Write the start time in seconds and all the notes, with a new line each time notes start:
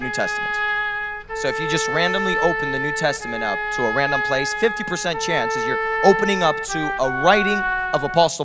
0.00 G#4
1.28 A4
3.19 G#4
5.12 A4
6.68 G4
7.02 F#4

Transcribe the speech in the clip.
New Testament. So if you just randomly open the New Testament up to a random place, 50% chance is you're opening up to a writing of Apostle